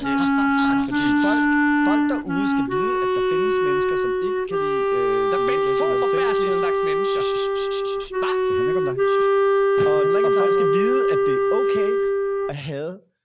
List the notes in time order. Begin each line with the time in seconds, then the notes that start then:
0.00 C#4
0.88 D4
2.24 C#4
2.67 F#4
4.48 G4
8.10 F#4
8.95 G4